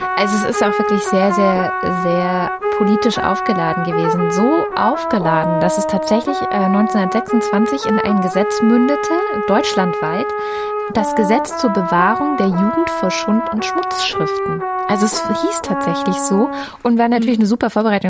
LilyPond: \new Staff \with { instrumentName = "trombone" } { \time 4/4 \tempo 4 = 115 fis'4 gis'4 fis'8 f'8 fis'4~ | fis'4 gis'4 fis'4. gis'16 a'16 | gis'4 fis'8 e'8 dis'2 | fis'2 gis'4 a'8 fis'8 |
gis'1~ | gis'4 d'4 e'4 fis'4 | e'2 fis'4 g'4 | fis'4 e'4 cis'2 | }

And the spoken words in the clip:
Also es ist auch wirklich sehr, sehr, sehr politisch aufgeladen gewesen. So aufgeladen, dass es tatsächlich äh, 1926 in ein Gesetz mündete, deutschlandweit, das Gesetz zur Bewahrung der Jugend vor Schund- und Schmutzschriften. Also es hieß tatsächlich so und war natürlich mhm. eine super Vorbereitung.